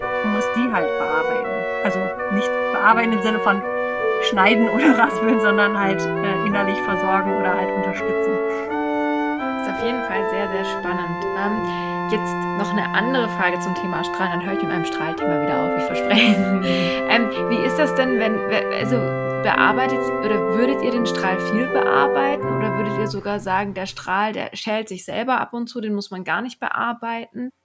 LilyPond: <<
  \new Staff \with { instrumentName = "trumpet" } { \time 4/4 \tempo 4 = 83 d''4 fis''4 e''4 d''4 | cis''4 d''4 e''4 cis''4 | b'8 cis''8 d''4 e''2 | fis''4 g''4 a''2~ |
a''1 | g''4 f''2 e''4 | d''2 e''2~ | e''4 d''2 c''4 | }
  \new Staff \with { instrumentName = "horn" } { \time 4/4 b'4 cis''8 b'8 cis''4 b'4 | ais'4 b'2 a'4 | g'4 fis'4 b'4 a'4~ | a'4 c''2.~ |
c''1~ | c''4 d''2 c''4~ | c''4 b'4 c''4 g'4 | a'2 g'2 | }
  \new Staff \with { instrumentName = "trombone" } { \time 4/4 fis'1~ | fis'2 e'2~ | e'4 d'2 cis'4 | d'4 e'2 f'4~ |
f'1 | g'4 a'4 g'2 | a'4 g'2 c'4~ | c'2 b4 e'4 | }
  \new Staff \with { instrumentName = "tuba" } { \time 4/4 b4 ais2 b4 | fis4 b8 a8 gis4 a4 | e4 b8 fis8 g4 a4 | d'4 c'8 ais8 a8 g8 f8 g8 |
f2. f'4 | e'4 d'8 c'8 b4 c'4 | f4 g4 c4 c'8 b8 | a8 g8 f4 g4 c4 | }
>>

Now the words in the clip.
und muss die halt bearbeiten. Also nicht bearbeiten im Sinne von schneiden oder raspeln, sondern halt äh, innerlich versorgen oder halt unterstützen. Ist auf jeden Fall sehr, sehr spannend. Ähm, jetzt noch eine andere Frage zum Thema Strahlen. Dann höre ich mit meinem Strahlthema wieder auf, ich verspreche. ähm, wie ist das denn, wenn, also bearbeitet oder würdet ihr den Strahl viel bearbeiten oder würdet ihr sogar sagen, der Strahl, der schält sich selber ab und zu, den muss man gar nicht bearbeiten?